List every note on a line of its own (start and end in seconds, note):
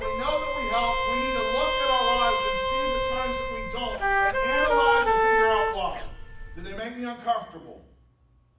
0.00 3.98 C5
4.00 4.32 G4
4.32 4.69 C5
4.69 5.05 A#4
5.05 5.77 A4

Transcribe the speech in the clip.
we know that we help, we need to look at our lives and see the times that we don't and analyze and figure out why. Did they make me uncomfortable?